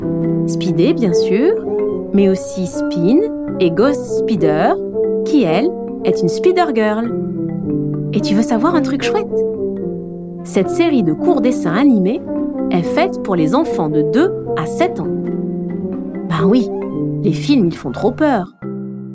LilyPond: \new Staff \with { instrumentName = "tuba" } { \time 4/4 \tempo 4 = 110 e2 a4 gis8 fis8 | cis'4 d'4. cis'8 b8 a8 | g4 a4 ais4 a4~ | a4 f8 e8 d4 d'4 |
c'8 ais8 a8 g8 f4. f'8~ | f'8 d'4 cis'4 d'8 c'8 b8~ | b8 c'8 ais8 a4 ais4 f8~ | f4 fis4 g4 d4 | }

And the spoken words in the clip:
Speedy, bien sûr, mais aussi Spin et Ghost Speeder, qui, elle, est une Spider Girl. Et tu veux savoir un truc chouette? Cette série de courts dessins animés est faite pour les enfants de 2 à 7 ans. Ben oui, les films ils font trop peur.